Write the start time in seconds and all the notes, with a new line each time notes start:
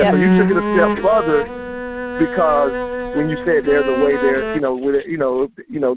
0.01 F#3
0.48 G#3
0.99 A#3
1.46 B3
3.65 C4
4.10 B3
4.35 A3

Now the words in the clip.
Yep. So you took it a step further because when you said there's a way there, you know, with it, you know, you know,